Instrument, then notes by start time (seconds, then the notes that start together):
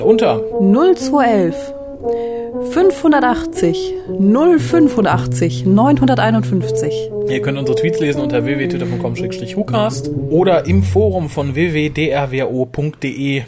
tuba
0.00 A3
0.51 A#3
0.99 C4
1.48 C#4
2.02 A#3
2.52 B3
2.80 C#4
3.05 D#4
3.28 E4
3.55 F#4
4.07 F#3
4.58 B2
4.69 B3
5.10 B2
6.60 A3
7.10 G#3
7.61 A3
8.14 D4
8.61 F3
9.17 F#3
9.67 B2
9.89 C#3
10.01 D3
10.15 C#3
10.66 F#2